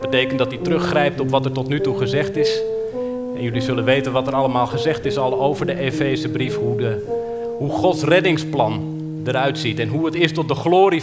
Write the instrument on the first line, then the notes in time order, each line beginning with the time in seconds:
tuba
0.00 C4
0.59 F3
1.16 C3
1.77 G3
2.34 A3
2.92 B3
3.52 C4
4.71 A#3
5.03 G#3
5.29 G3
5.58 F3
5.88 D#3
6.44 G#3
7.07 A#3
7.63 D#3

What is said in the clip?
betekent dat hij teruggrijpt op wat er tot nu toe gezegd is. En jullie zullen weten wat er allemaal gezegd is al over de Efezebrief, hoe, de, hoe Gods reddingsplan eruit ziet en hoe het is tot de glorie